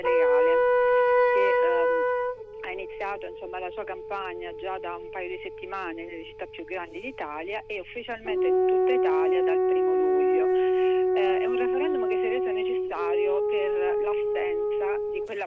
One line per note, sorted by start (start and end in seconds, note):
0.03 2.36 B4
2.36 8.25 A4
8.25 12.95 F#4
12.95 15.28 G#4